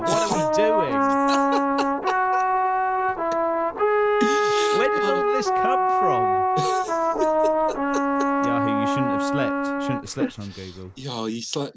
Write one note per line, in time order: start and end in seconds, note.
0.00 0.29 E4
0.34 0.88 D#4
0.88 2.02 C#4
2.03 3.17 F#4
3.17 3.74 E4
3.78 5.45 G#4
5.45 6.87 F#4
6.87 7.15 E4
7.17 7.74 D#4
7.75 10.04 C#4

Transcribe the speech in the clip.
What are we doing? Where did oh. all this come from? Yahoo, you shouldn't have slept. Shouldn't have slept on Google. Yeah, you slept.